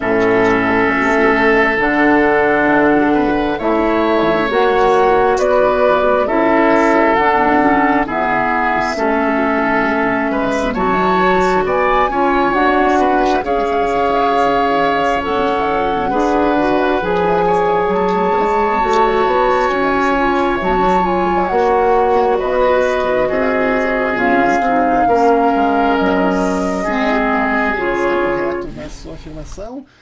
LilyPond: <<
  \new Staff \with { instrumentName = "flute" } { \time 4/4 \tempo 4 = 67 e''2 fis''2 | e''4 fis''4 d''4 e''4 | fis''4 e''2. | a''4 gis''4 fis''4 f''4~ |
f''4 fis''2 gis''4 | a''2 gis''4 a''8 gis''8 | fis''4 dis''2 f''4~ | f''4 dis''2 cis''4 | }
  \new Staff \with { instrumentName = "oboe" } { \time 4/4 a'2.~ a'8 b'8 | cis''2 b'4 a'4~ | a'4 gis'4 a'4. b'8 | cis''4 d''8 cis''4 b'8 cis''4~ |
cis''2 b'4. cis''8~ | cis''1~ | cis''4 b'4 gis'2 | ais'2 gis'2 | }
  \new Staff \with { instrumentName = "clarinet" } { \time 4/4 cis'2 d'2 | e'4 fis'2 e'4 | d'8 cis'8 b4 cis'2 | fis'4. f'8 fis'4 gis'4~ |
gis'4 a'4 gis'8 fis'8 gis'4~ | gis'4 fis'4. f'8 fis'8 f'8 | fis'2. f'8 dis'8 | cis'2 c'4 f'4 | }
  \new Staff \with { instrumentName = "bassoon" } { \time 4/4 a,4 a4 d2 | a4 ais4 b4 cis'4 | d'4 e'4 a4. gis8 | fis4 b8 cis'8 d'4 cis'4~ |
cis'2 d'4 f4 | fis8 gis8 a8 b8 cis'4 fis4 | ais4 b4 c'4 cis'8 c'8 | ais8 gis8 fis4 gis4 cis4 | }
>>